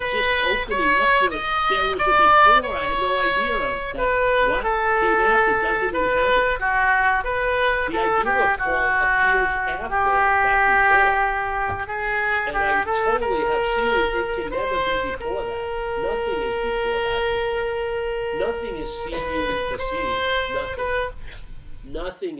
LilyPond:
\new Staff \with { instrumentName = "oboe" } { \time 4/4 \tempo 4 = 91 b'4 cis''4 dis''4 d''4 | cis''2 b'4 a'4~ | a'4 b'4 fis'4 b'4 | a'8 g'8 fis'2 g'4~ |
g'2 gis'4 g'8 a'8 | ais'2 c''4 ais'4~ | ais'1~ | ais'4 b'4 c''4. b'8 | }